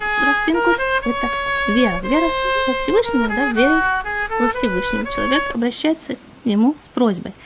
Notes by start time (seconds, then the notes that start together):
0.00 G#4
0.53 A#4
0.77 C5
1.01 C#5
2.03 C5
3.04 A#4
3.29 G#4
3.54 F#4
4.04 G#4
4.29 A4
4.54 B4
5.04 C#5